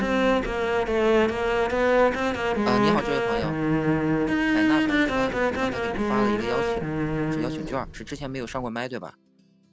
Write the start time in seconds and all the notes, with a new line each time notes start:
0.00 C4
0.45 A#3
0.86 A3
1.29 A#3
1.70 B3
2.14 C4
2.34 A#3
2.55 G#3
2.99 A#3
3.42 D#3
4.27 D#4
4.89 D4
5.09 C4
5.32 B3
5.55 C4
5.72 A#3
5.97 G#3
6.39 A#3
6.81 D#3